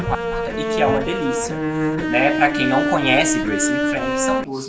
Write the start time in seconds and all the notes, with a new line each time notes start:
0.00 A#3
0.51 A3
1.01 A#3
1.49 D#3
2.01 D#4
2.50 D4
2.98 D#4
3.48 D4
3.97 C4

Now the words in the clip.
quarta, e que é uma delícia. Né? Pra quem não conhece Grace and Frank, são duas